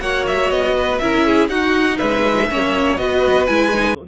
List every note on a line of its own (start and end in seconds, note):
0.00 0.49 A#3
0.00 1.00 F#4
0.00 0.75 C#5
0.00 0.25 F#5
0.27 0.51 E5
0.49 0.99 B3
0.49 0.97 D#5
0.76 1.01 B4
0.97 1.48 C#4
0.97 1.50 E4
0.97 1.26 A#4
0.97 1.47 E5
1.26 1.50 G#4
1.48 1.98 D#4
1.48 2.49 D#4
1.48 1.97 F#4
1.48 1.97 F#5
1.97 2.50 G#3
1.97 2.47 B4
1.97 2.96 E5
2.49 2.97 A#3
2.49 2.97 C#4
2.49 3.00 C#5
2.97 3.47 B3
2.97 3.47 F#4
2.97 3.95 B4
2.97 3.46 D#5
3.46 3.95 G#3
3.46 3.72 E4
3.46 3.95 G#5
3.73 3.95 D#4